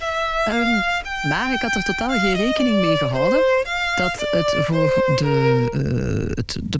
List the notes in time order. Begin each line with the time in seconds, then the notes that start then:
0.00 E5
0.50 F5
1.04 G5
2.08 F5
2.34 D#5
2.59 D5
3.14 C5
3.65 F5
4.18 D5
4.72 C5
5.22 A#4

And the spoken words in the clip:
um, maar ik had er totaal geen rekening mee gehouden dat het voor de, uh, het, de